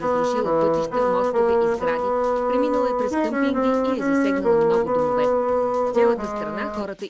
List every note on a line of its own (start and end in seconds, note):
0.00 0.43 B3
0.43 0.87 E3
0.90 1.32 B3
1.32 1.76 A#3
1.79 3.10 B3
3.10 3.30 D#4
3.30 3.52 C#4
3.53 3.97 C4
3.98 4.42 C#4
4.43 4.85 A#3
4.85 5.93 B3
5.93 6.15 A#3
6.16 6.83 G#3